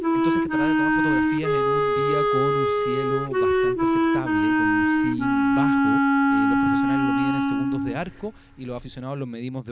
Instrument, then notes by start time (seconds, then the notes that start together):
clarinet
0.00 E4
0.47 D#4
1.41 G#4
3.30 F#4
3.75 E4
4.22 D#4
5.16 C#4